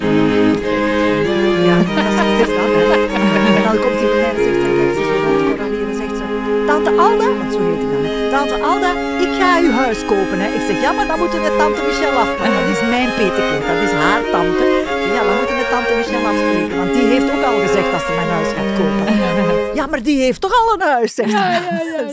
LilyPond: <<
  \new Staff \with { instrumentName = "violin" } { \time 4/4 \tempo 4 = 97 gis'4 c''4 d''4 dis''4 | c''4 cis''4 c''4 ais'4~ | ais'4 gis'2.~ | gis'4 dis''4 f''4. fis''8 |
gis''2. f''4 | fis''4 gis''8 fis''8 f''4 dis''4 | f''4 g''4 gis''4 f''4~ | f''2 dis''2 | }
  \new Staff \with { instrumentName = "violin" } { \time 4/4 dis'4 gis'2 ais'4 | gis'4 ais'4 gis'2 | g'4 gis'2.~ | gis'1~ |
gis'2 c''4 cis''4~ | cis''4 dis''4 ais'4. c''8 | cis''2 c''4 gis'4 | cis''2. c''4 | }
  \new Staff \with { instrumentName = "viola" } { \time 4/4 c'4 dis'4 f'4 dis'4~ | dis'2. f'4 | dis'8 cis'8 c'2.~ | c'2 cis'2 |
dis'2 gis'2 | ais'4 gis'2 fis'4 | gis'4 ais'4 dis'4 cis'4 | gis'4 ais'2 gis'4 | }
  \new Staff \with { instrumentName = "cello" } { \time 4/4 gis,4 gis4 g8 f8 g4 | gis4 g4 gis4 cis4 | dis4 gis2.~ | gis2 cis'2 |
c'2 gis4 cis'4 | c'8 ais8 c'4 d'4 dis'4 | cis'8 b8 ais4 gis4 cis'4~ | cis'8 c'8 ais8 gis8 g4 gis4 | }
>>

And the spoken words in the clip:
Ah, suikertante. Ja, dat is, het is dat, hè. En dan komt hij bij mij en zegt, dan kijkt ze zo rond, Coralie, en dan zegt ze, Tante Alda, want zo heet ik dan, hè. Tante Alda, ik ga uw huis kopen, hè. Ik zeg, ja, maar dan moeten we met Tante Michel af, want dat is mijn petekind, dat is haar tante. Ik zeg, ja, dan moeten we met Tante Michel afspreken, want die heeft ook al gezegd dat ze mijn huis gaat kopen. Ja, maar die heeft toch al een huis, zegt Ja, ja, ja.